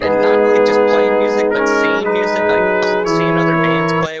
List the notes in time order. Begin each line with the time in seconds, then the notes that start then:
0.00 G#3 B3 D#4 G#4
1.50 A#4
1.56 C#4
2.04 D#4 G#4 B4
2.55 F#3
3.04 E3 E4 C#5
3.55 A#4